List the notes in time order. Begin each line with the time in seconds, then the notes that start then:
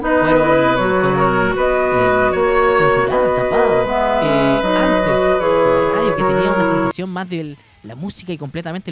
0.00 B3 D#4 B4 D#5
0.39 E4
0.75 F#3 F#4 C#5
1.16 A#4
1.55 B3 B4 D#5
2.31 A#3 C#5
3.09 B3 B4 D#5
3.51 A#3
3.84 G#3 B3 E5
4.23 C#4
4.62 F#3 D#4 D#5
5.04 F#4
5.39 E3 G#4 C#5
6.15 F#3 F#4 A#4
6.55 E4